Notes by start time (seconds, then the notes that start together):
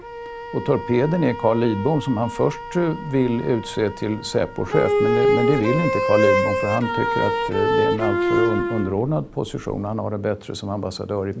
0.00 A#4
4.70 G#4
5.63 C5
6.81 A#4
7.51 A4
7.99 F4